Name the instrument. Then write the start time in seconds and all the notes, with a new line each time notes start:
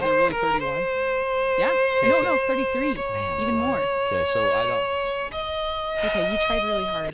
violin
0.00 C5
0.31 A#4
0.59 C5
2.96 C#5
5.31 D#5